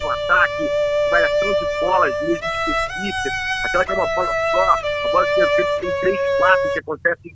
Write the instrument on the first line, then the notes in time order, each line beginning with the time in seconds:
violin
0.00 D5
2.41 E5
2.88 F#5
3.87 E5
4.83 D5
5.82 C#5